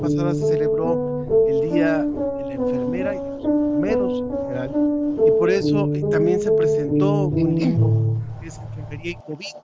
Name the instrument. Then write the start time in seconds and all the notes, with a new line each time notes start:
tuba
0.00 D3
0.40 A3
0.83 B3
1.29 A3
1.70 D4
2.16 C#4
2.57 B3
2.98 C#4
3.43 D4
3.88 B3
4.29 C#4
4.72 D4
5.17 A3
5.60 D3
6.01 G#3
6.44 A3
6.88 D3
7.31 E3
7.75 A2